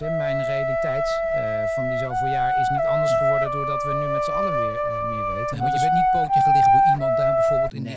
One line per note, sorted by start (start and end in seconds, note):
0.00 2.09 E5
2.09 2.77 F#5
2.77 3.45 E5
3.45 5.54 D5
5.57 6.26 F#5
6.27 6.97 G5
6.98 7.68 E5